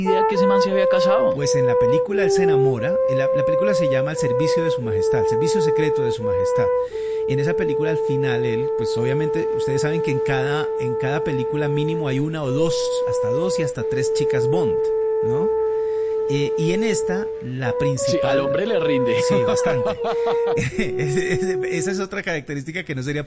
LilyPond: \new Staff \with { instrumentName = "horn" } { \time 4/4 \tempo 4 = 87 a'8 b'8 c''4 b'4 g'4 | c''2 b'4 a'4~ | a'4 b'4 a'2~ | a'1~ |
a'2 b'2 | a'1~ | a'4. b'8 cis''4 b'4~ | b'4 ais'4 fis'2 | }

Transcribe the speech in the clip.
idea que ese man se había casado. Pues en la película él se enamora, en la, la película se llama El servicio de su majestad, el servicio secreto de su majestad. En esa película al final él, pues obviamente ustedes saben que en cada, en cada película mínimo hay una o dos, hasta dos y hasta tres chicas Bond, ¿no? Eh, y en esta, la principal... Sí, al hombre le rinde. Sí, bastante. Esa es otra característica que no sería